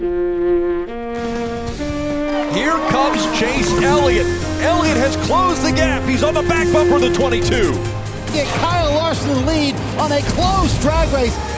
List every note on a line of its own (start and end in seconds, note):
0.00 0.87 F3
0.87 1.75 A#3
1.78 2.66 D4
2.66 3.54 D#4
3.57 4.41 F4
4.41 5.29 D#4
5.29 6.17 C4
6.18 7.94 F4